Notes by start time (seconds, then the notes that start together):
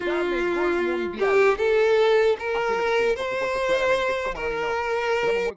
0.00 F4
1.18 G4
1.58 A4
2.39 A#4
3.16 C5
4.35 A#4